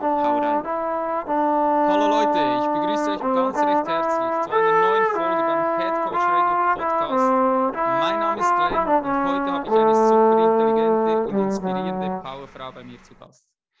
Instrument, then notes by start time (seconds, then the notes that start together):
trombone
0.00 D4
0.64 E4
1.26 D4
3.21 C4
3.54 D4
3.85 E4
4.51 A4
5.14 E4
6.13 F4
6.77 E4
7.09 C4
7.73 E4
8.38 F4
8.72 E4
8.86 D4
9.02 C#4
9.68 A3
11.29 G3
11.60 F#3